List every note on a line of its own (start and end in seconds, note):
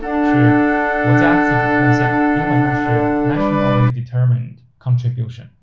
0.00 3.90 D4
0.00 2.82 D4
0.00 3.34 A4
0.00 3.34 F#5
2.82 3.36 D3
3.34 3.90 G3
3.34 3.90 B4
3.34 3.90 D5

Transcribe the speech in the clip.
是 国家自主贡献，英文呢是 Nationally Determined Contribution。